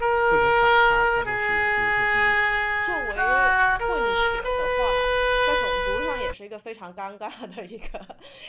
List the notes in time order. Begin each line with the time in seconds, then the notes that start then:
0.00 A#4
1.25 G#4
3.16 F#4
3.79 A#4
4.44 B4